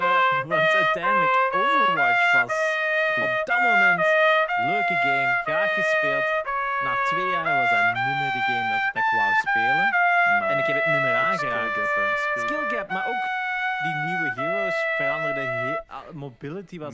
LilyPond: \new Staff \with { instrumentName = "trumpet" } { \time 4/4 \tempo 4 = 121 c''4 dis''4 c''4 cis''4 | f''4 dis''2 f''4 | dis''4 f''2 dis''4~ | dis''4 cis''2 f''4 |
g''2 a''4 g''4 | f''4 e''2 d''4~ | d''2 fis''2~ | fis''4 e''2. | }